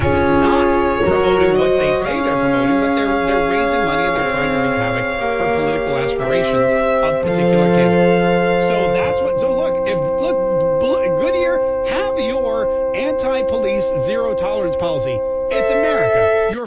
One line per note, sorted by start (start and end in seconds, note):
0.00 1.00 C#4
0.00 1.03 F4
0.00 1.03 G#4
0.00 1.54 C#5
1.03 2.07 F#3
1.03 2.06 F#4
1.03 1.55 A#4
1.54 2.04 C5
1.54 2.04 D#5
2.04 4.14 C#4
2.04 5.16 G#4
2.04 6.18 C#5
2.04 6.18 F5
4.17 5.19 C4
5.17 6.22 A#3
5.17 7.23 G4
6.19 7.23 C4
6.19 16.54 C5
6.19 7.22 E5
7.23 9.28 F3
7.23 9.30 A4
7.23 9.30 F5
9.28 16.53 C4
9.28 15.50 E4
9.28 15.50 G5
15.50 16.54 A4
15.50 16.54 E5